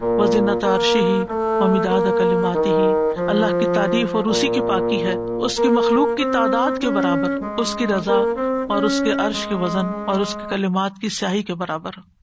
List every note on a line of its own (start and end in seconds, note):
0.00 0.62 A#2
0.62 1.25 A#3
1.28 1.88 A3
1.88 2.51 A#3
2.52 3.15 D#3
3.15 4.25 F3
4.26 5.52 A#2
5.56 6.17 A#3
6.17 6.80 C4
6.80 7.40 C#4
7.40 8.03 G#3
8.06 8.35 A#3
8.35 8.67 C4
8.68 9.31 C#4
9.32 10.57 G#3